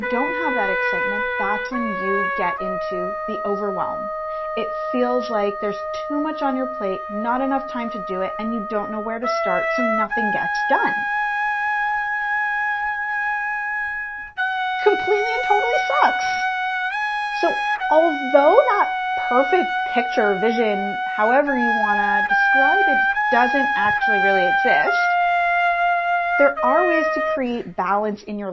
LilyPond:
\new Staff \with { instrumentName = "trumpet" } { \time 4/4 \tempo 4 = 70 b'2 cis''4 dis''4~ | dis''1~ | dis''2~ dis''8. e''4 gis''16~ | gis''1~ |
gis''8. fis''2. gis''16~ | gis''8. fis''2.~ fis''16~ | fis''4 gis''4 g''4 gis''4 | g''4 f''2 dis''4 | }